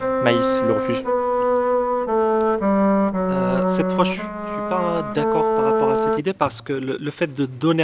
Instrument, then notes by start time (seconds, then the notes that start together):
bassoon
0.00 C4
1.04 B3
2.06 A3
2.60 G3
3.12 F#3
4.17 G#3
5.15 A3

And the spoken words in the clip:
Maïs, le refuge. Euh, cette fois, je ne suis pas d'accord par rapport à cette idée parce que le fait de donner